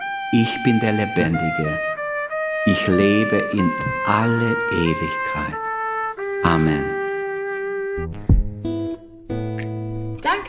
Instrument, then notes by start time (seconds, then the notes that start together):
trumpet
0.00 G5
1.33 F5
1.63 D#5
1.96 D5
2.29 D#5
2.90 D5
3.57 C5
4.21 A#4
4.85 C5
5.51 A4
6.17 G4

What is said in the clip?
ich bin der Lebendige, ich lebe in alle Ewigkeit. Amen.